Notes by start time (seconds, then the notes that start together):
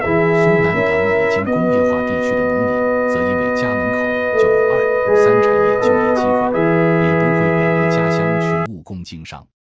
0.00 E3 E4 G#4 E5
0.73 C#4 A#4
1.45 B3 F#4 B4 D#5
4.32 A3
5.06 G#3 G#4
5.80 B3 A4
6.16 F#4
6.53 E3 G#4 E5